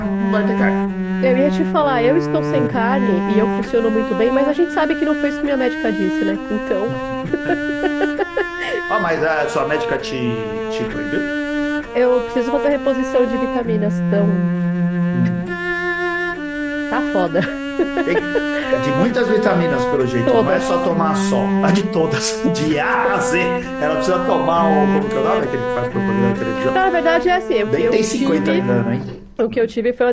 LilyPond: \new Staff \with { instrumentName = "cello" } { \time 4/4 \tempo 4 = 66 g4 fis4 d4 g4 | c'4 d'4 dis'4 c'4 | d'4 f'4 ais4 a4 | d'4 ais4 c'4 f4~ |
f4 f'4 d'4 cis'4 | d'8 c'8 b4 c'4 g4 | a4 b4 c'4 g8 a8 | b8 g8 c'8 b8 a4 g4 | }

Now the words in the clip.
ou não vai ter carne. Eu ia te falar, eu estou sem carne e eu funciono muito bem, mas a gente sabe que não foi isso que minha médica disse, né? Então. oh, mas a sua médica te, te proibiu? Eu preciso fazer reposição de vitaminas, então. Hum. Tá foda. Tem, de muitas vitaminas, pelo jeito. Todas. Não é só tomar sol. A de todas. De A a Z. Ela precisa tomar o. Como que é o nome? Aquele que faz propaganda na televisão. Não, na verdade é assim. Tem 50 tive, ainda, né? O que eu tive foi uma